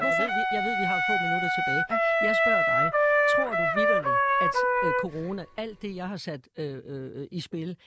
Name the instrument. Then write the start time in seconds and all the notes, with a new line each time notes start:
trumpet
0.00 E5
0.27 F#5
1.90 E5
2.92 D5
3.51 E5
3.75 D5
4.04 C#5
4.54 B4